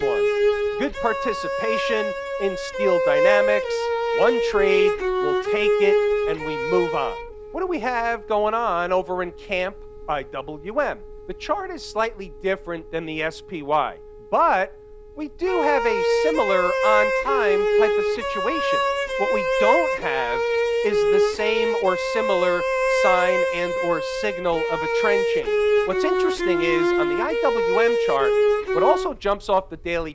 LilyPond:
\new Staff \with { instrumentName = "violin" } { \time 4/4 \tempo 4 = 66 gis'4 cis''2 c''4 | ais'4 gis'8 fis'8 gis'4 ais'4 | gis'1~ | gis'1~ |
gis'4 ais'4 c''4 gis'4 | cis''4 c''4 ais'4 gis'8 ais'8 | c''2. ais'4 | gis'8 fis'8 f'4 ais'4 gis'8 fis'8 | }